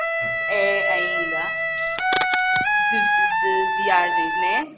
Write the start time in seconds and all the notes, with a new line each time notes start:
0.00 E5
1.98 F#5
2.64 G#5
3.30 A5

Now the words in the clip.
É ainda. De, de viagens, né?